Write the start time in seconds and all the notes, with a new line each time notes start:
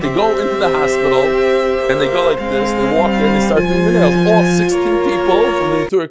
0.00 C4 G4 C5 E5
1.79 A#3
2.38 G#3 C4 F5
2.96 G3
3.54 F3 F4 G#5
4.70 A#3 A#4 C#5